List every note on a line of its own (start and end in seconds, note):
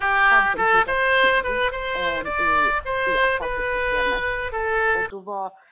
0.00 0.56 G4
0.57 0.85 A4
0.87 1.43 C5
1.43 1.71 B4
1.71 2.24 C5
2.24 2.81 D5
2.85 3.40 C5
3.40 4.52 B4
4.52 5.08 A4